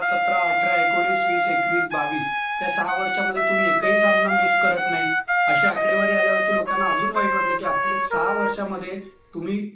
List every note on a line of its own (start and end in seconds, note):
0.00 1.90 F5
1.90 2.85 G#5
2.87 3.34 F#5
3.35 3.81 E5
3.81 4.28 D#5
4.28 4.75 F5
4.76 5.23 F#5
5.27 5.75 F5
5.75 6.65 D#5
6.65 7.13 C#5
7.15 7.62 C5
7.63 8.10 C#5
8.10 8.58 A#4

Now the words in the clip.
सतरा अठरा एकोणीस वीस एकवीस बावीस या सहा वर्षामध्ये तुम्ही एकही सामना मिस करत नाही. अशी आकडेवारी आल्यावरती लोकांना अजून वाईट वाटलं की आकडे सहा वर्षामध्ये तुम्ही